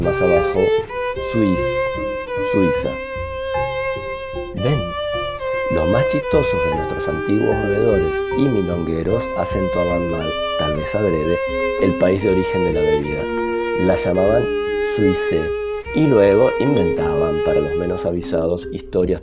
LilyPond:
\new Staff \with { instrumentName = "violin" } { \time 4/4 \tempo 4 = 106 g'4 a'8 b'8 c''2 | b'4 c''2. | d''4. c''4. b'4 | g'1 |
c''2 d''4 c''4~ | c''4. ais'4 a'8 ais'4~ | ais'4 gis'2. | ais'2 gis'2 | }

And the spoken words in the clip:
más abajo Suisse, Suiza. Ven, los más chistosos de nuestros antiguos bebedores y milongueros acentuaban mal, tal vez adrede, el país de origen de la bebida. La llamaban Suisse y luego inventaban para los menos avisados historias